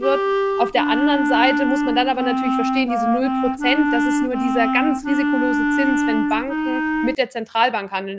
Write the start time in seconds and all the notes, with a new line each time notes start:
0.00 G4
0.74 D4
2.15 C4
2.86 A#3
3.20 C4
3.58 D4
4.29 C4
5.02 D4
6.45 D#4